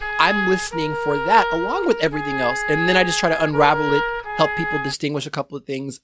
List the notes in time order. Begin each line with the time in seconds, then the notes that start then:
0.00 G#4
0.71 A#4
2.11 G#4
3.52 A#4
4.24 G#4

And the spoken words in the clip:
I'm listening for that along with everything else. And then I just try to unravel it, help people distinguish a couple of things